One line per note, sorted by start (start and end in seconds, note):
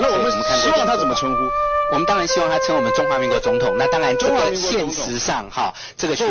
0.00 1.12 D#5
1.12 2.25 D5
2.28 3.41 C5
3.42 4.55 B4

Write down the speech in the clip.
那我们希望他怎么称呼？我们当然希望他称我们中华民国总统。那当然，这个现实上哈，这个需要。